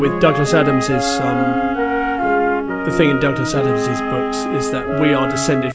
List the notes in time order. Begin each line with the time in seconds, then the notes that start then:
0.00 F3 G#3 G#4 C#5
0.22 F#3 A#3
0.42 G#3 C4 D#5
0.87 C#4 F5
1.32 C4
1.74 A#3 A#4 F#5
2.17 G#3 F4 F5
2.66 F#3 A#4 D#5
2.89 F3
3.09 F#3
3.31 D#3
3.51 G#3 C4 G#4
4.85 C#4 E5
5.29 C#3